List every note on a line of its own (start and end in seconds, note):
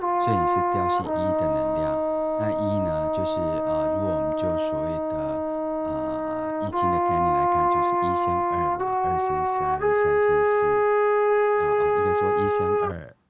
0.00 1.03 F4
1.05 6.71 D#4
6.71 8.78 F4
8.79 9.80 F#4
9.80 12.90 G#4